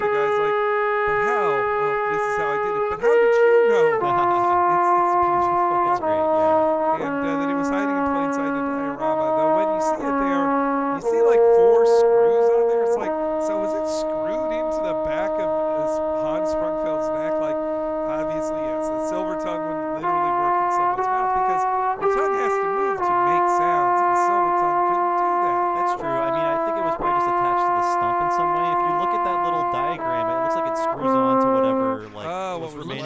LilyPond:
\new Staff \with { instrumentName = "trombone" } { \time 4/4 \tempo 4 = 60 gis'2. ais'4 | f'2 dis'4 cis'4~ | cis'4 dis'4 cis'4 ais4~ | ais4 dis'2.~ |
dis'1 | f'4 fis'4 g'4 f'4~ | f'2 e'4 f'4~ | f'2 e'4 c'4 | }